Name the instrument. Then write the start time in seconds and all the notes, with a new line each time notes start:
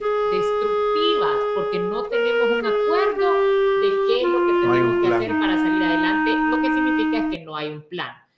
clarinet
0.00 G#4
2.10 A#4
2.61 G#4
3.15 G4
4.20 F4
5.25 D#4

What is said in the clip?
destructivas porque no tenemos un acuerdo de qué es lo que tenemos que hacer para salir adelante, lo que significa es que no hay un plan.